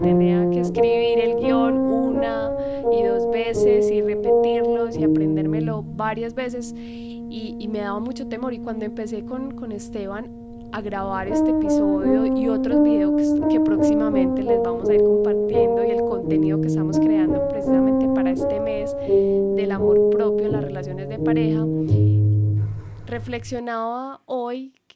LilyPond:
\new Staff \with { instrumentName = "tuba" } { \time 4/4 \tempo 4 = 85 f4 ais4 c'4 cis'4 | ais4 gis4 ais4 dis4 | ais1~ | ais1 |
dis'8 d'8 c'4 d'4 dis'8 d'8 | c'8 ais8 gis4 ais4 dis4 | dis'8 cis'8 c'4 cis'4 g4 | gis4 cis4 dis4 gis,4 | }